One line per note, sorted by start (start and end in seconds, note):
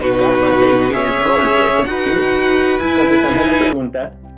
0.00 0.92 B2
0.00 0.91 D#4
0.00 0.94 F#4
0.00 0.93 B4
0.91 1.85 C#4
0.91 1.85 G#4
0.91 1.88 C#5
0.91 1.84 E5
1.84 2.78 D#4
1.84 2.80 F#4
1.84 3.73 B4
1.84 2.78 F#5
2.78 3.72 E4
2.78 3.27 E4
2.78 3.73 G#5
3.27 3.73 D#4